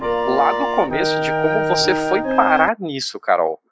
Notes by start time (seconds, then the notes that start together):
0.00 A#3 F4 D5 A#5
0.88 D#3 D#4 A#4 G5
1.82 D#4
2.23 C4 C5 G#5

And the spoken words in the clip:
lá do começo de como você foi parar nisso, Carol.